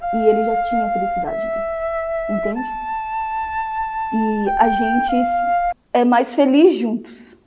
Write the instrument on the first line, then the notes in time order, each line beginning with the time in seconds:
flute
0.00 F5
1.25 E5
2.54 A5
4.46 G5
5.08 F5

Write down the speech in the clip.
E ele já tinha a felicidade dele. Entende? E a gente é mais feliz juntos.